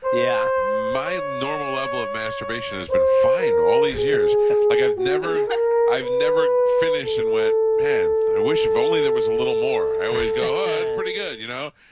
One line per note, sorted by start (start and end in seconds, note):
0.02 1.04 C5
1.04 2.87 C#5
2.88 3.39 C5
3.39 3.91 A#4
3.94 4.96 G#4
4.96 5.22 F#4
5.23 5.47 G#4
5.47 5.99 A#4
6.00 7.03 B4
7.03 11.47 A4